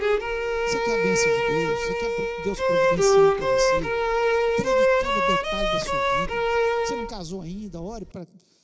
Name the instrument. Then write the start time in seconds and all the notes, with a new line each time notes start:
violin
0.00 G#4
0.20 A#4
2.57 C5
2.97 G4
3.40 C5
3.83 A#4
4.63 C5
5.03 C#5
5.43 D#5
5.86 C#5
6.28 A#4